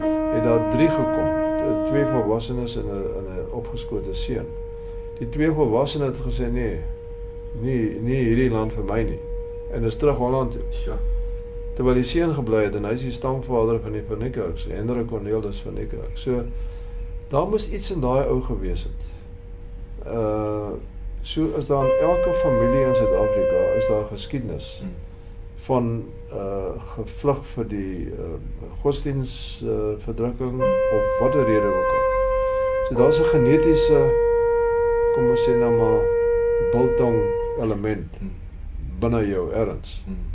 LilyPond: \new Staff \with { instrumentName = "horn" } { \time 4/4 \tempo 4 = 51 dis'2 ais'2~ | ais'1~ | ais'1~ | ais'1~ |
ais'2~ ais'8 c''4.~ | c''8 ais'2.~ ais'8~ | ais'2 c''2 | ais'1 | }